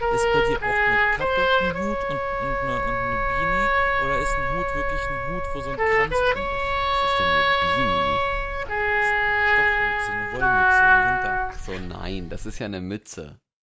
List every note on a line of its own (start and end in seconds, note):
0.00 0.58 A#4
0.61 1.19 G#4
1.19 1.74 C5
1.74 5.77 C#5
5.77 6.06 A4
6.10 6.35 B4
6.35 8.65 C#5
8.69 10.39 G#4
10.39 11.54 F#4